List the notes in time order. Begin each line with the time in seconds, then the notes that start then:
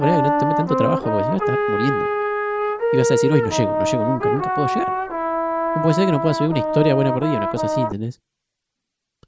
0.00 D4
0.66 C4
1.02 D#4
1.40 G#4
2.79 A#4
3.49 D#4
4.20 G#4
4.39 F#4
5.09 E4
6.50 D#4
7.20 E4
7.56 D#4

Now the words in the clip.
manera que no te tome tanto trabajo, porque si no estar muriendo. Y vas a decir, hoy no llego, no llego nunca, nunca puedo llegar. No puede ser que no pueda subir una historia buena por día, una cosa así, ¿entendés?